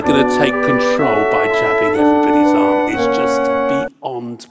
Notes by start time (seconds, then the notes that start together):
0.00 B3 D4 F#4 D5
0.50 G4 B4
0.98 C#4 F#4 A4 E5
1.49 E4
1.94 D4 F#5
2.42 B4
2.92 A#3 C#4 C#5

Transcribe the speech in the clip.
going to take control by jabbing everybody's arm is just beyond